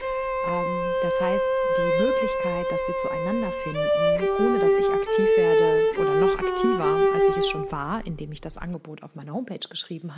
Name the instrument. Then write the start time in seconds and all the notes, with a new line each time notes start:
violin
0.00 C5
3.74 D5
4.20 G4
5.06 A4
5.95 G4
6.40 F#4
6.81 G4